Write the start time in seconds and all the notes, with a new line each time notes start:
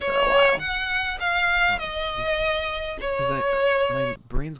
0.00 C#5
0.59 F#5
1.20 F5
1.78 D#5
3.00 C#5